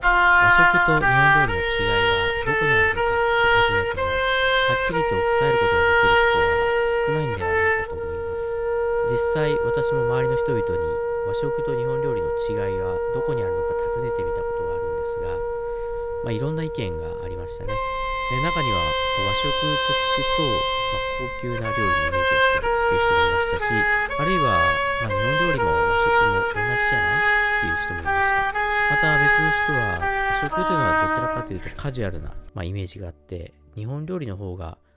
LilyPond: \new Staff \with { instrumentName = "oboe" } { \time 4/4 \tempo 4 = 61 f'4 g'8 ais'4 a'8 ais'4 | c''4 ais'2~ ais'8 a'8 | ais'1~ | ais'1~ |
ais'2 c''2~ | c''2 cis''8 c''8 ais'4 | gis'8 cis''4 c''8 ais'4 gis'4~ | gis'8 g'8 gis'4. g'8 dis'4 | }